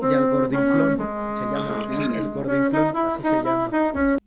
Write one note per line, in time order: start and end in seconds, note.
0.00 0.49 C4
0.52 0.97 C#4
0.97 2.45 G#3
2.46 2.70 C#4
2.72 2.93 D#4
2.93 3.18 E4
3.23 3.44 D#4
3.44 3.68 E4
3.72 3.93 D#4
3.93 4.18 C#4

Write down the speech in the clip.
Y, al gordinflón, se llama el gordinflón, así se llama.